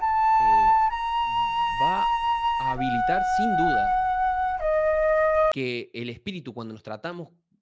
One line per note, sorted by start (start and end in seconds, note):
0.00 0.90 A5
0.90 2.74 A#5
2.77 4.60 F#5
4.60 5.52 D#5